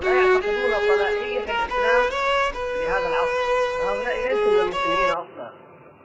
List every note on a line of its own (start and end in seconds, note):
0.02 0.41 F#4
0.41 1.46 G#4
1.47 1.68 A#4
1.69 2.10 B4
2.10 2.52 C#5
2.53 4.29 B4
4.29 4.71 G#4
4.72 5.14 C#5